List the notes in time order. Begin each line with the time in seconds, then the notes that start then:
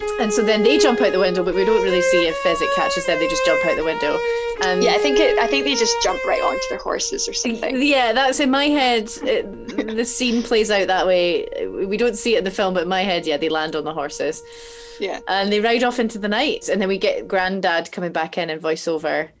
0.00 G#4
1.53 A#4
1.88 C5
2.29 C#5
3.03 C5
3.80 A#4
4.56 G#4
5.69 A#4
6.08 C5
6.81 A#4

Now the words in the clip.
and so then they jump out the window but we don't really see if Fezzik catches them they just jump out the window and Yeah, I think it. I think they just jump right onto their horses or something. yeah, that's in my head. It, the scene plays out that way. We don't see it in the film, but in my head, yeah, they land on the horses. Yeah. And they ride off into the night. And then we get Grandad coming back in and voiceover.